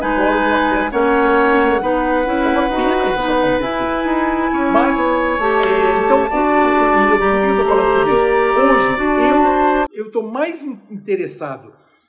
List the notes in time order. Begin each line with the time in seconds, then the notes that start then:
0.00 G#3 D#4 B4 G#5
0.90 A#3 C#4 C#5 F#5
1.81 B3 D#4 B4
2.25 C#4 E4
2.68 D#4 F#4
3.15 B3 D#4
3.60 E4 G#5
4.04 D#4
4.52 C#4 C#5
4.95 B3
5.37 A3 G4 A5
6.30 D4 F#4 D5
7.17 G3 G4 A#5
7.62 A3 C5
8.05 A#3 D5
8.55 C4
8.95 D4 F#4 A5
9.44 C5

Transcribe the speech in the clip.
coros e orquestras estrangeiros. É uma pena isso acontecer. Mas, é, então, o, o, eu, por que eu estou falando tudo isso? Hoje, eu estou mais interessado